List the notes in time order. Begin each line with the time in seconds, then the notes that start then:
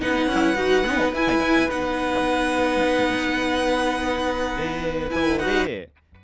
0.00 B3 D#4 B4 F#5
0.26 C#4 E4
0.55 D#4 F#4
0.85 B3 D#4
1.12 E4 G#5
1.69 B3 D#4 F#5
5.09 E4 G#5
5.38 D#4 F#4 F#5